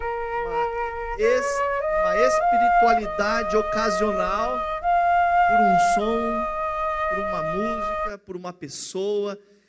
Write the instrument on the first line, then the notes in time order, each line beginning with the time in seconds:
flute
0.00 A#4
1.21 C#5
1.81 D#5
2.40 F5
3.01 D#5
4.81 F5
5.99 D#5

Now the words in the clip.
uma, es, uma espiritualidade ocasional por um som, por uma música, por uma pessoa